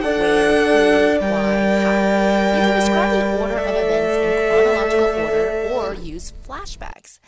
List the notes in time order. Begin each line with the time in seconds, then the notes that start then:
0.00 D4 A4 D5 F#5
1.20 G3 A#4 G5
3.55 A3 A4 E5